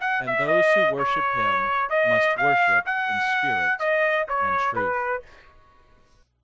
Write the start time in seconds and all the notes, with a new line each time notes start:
0.00 F#5
0.26 E5
0.47 D#5
0.98 C#5
1.89 D#5
2.37 F5
2.85 F#5
3.79 D#5
4.28 C#5
4.75 B4